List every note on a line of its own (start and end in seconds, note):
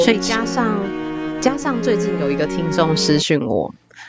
0.00 0.39 F#3
0.00 1.60 A#3
0.00 0.81 C#4
0.00 1.62 F#4
0.42 0.83 F3
0.82 1.62 D#3
0.82 1.58 D#4
1.58 2.44 F3
1.58 2.45 G#3
1.58 3.21 C#4
1.58 2.43 G#4
2.43 2.82 F#3
2.43 3.22 F#3
2.43 3.22 A#4
2.82 3.22 G#3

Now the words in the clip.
所以加上加上最近有一个听众私讯我，